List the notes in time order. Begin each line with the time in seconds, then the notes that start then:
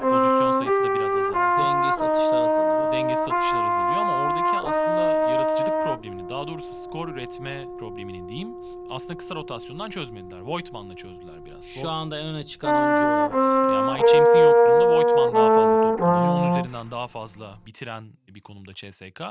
0.00 C4
0.65 G4
1.33 F4
1.98 D#4
3.29 F4
4.66 D#4
5.98 F4
12.63 D4
13.31 C4
13.99 A#3
15.31 A3
15.99 F3